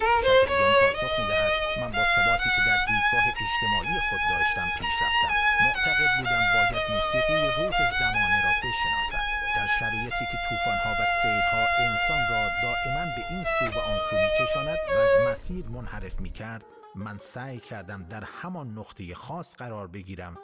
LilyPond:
\new Staff \with { instrumentName = "violin" } { \time 4/4 \tempo 4 = 125 ais'8 c''8 cis''4 dis''2 | f''4 fis''4 gis''4 ais''4 | gis''2 ais''4 gis''4 | fis''4 f''4 dis''2 |
f''8 fis''8 gis''4 ais''4 gis''4~ | gis''4 f''2.~ | f''1 | e''8 dis''2~ dis''8 cis''4 | }